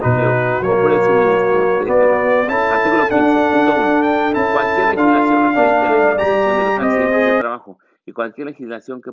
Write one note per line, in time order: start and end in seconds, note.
0.00 0.61 B2
0.00 0.62 D#4
0.00 2.47 F#4
0.00 0.63 B4
0.61 1.84 F#3
0.61 1.85 A#3
0.61 1.86 C#5
1.85 2.46 B3
1.85 2.47 B3
1.85 2.48 D5
2.47 3.09 C#4
2.47 3.10 E4
2.47 5.53 A4
2.47 3.10 A5
3.10 4.33 D4
3.10 4.34 D4
3.10 4.02 F#5
4.02 4.33 G5
4.33 4.95 C#4
4.33 4.94 E4
4.33 4.95 A5
4.95 5.56 D4
4.95 5.54 F4
4.95 6.18 F5
5.53 5.87 A#3
5.53 6.16 D4
5.53 6.77 D5
5.87 6.18 A3
6.18 6.80 G3
6.18 7.11 G4
6.18 6.80 A#5
6.80 7.41 C4
6.80 7.41 C5
6.80 7.41 D#5
7.11 7.41 G#4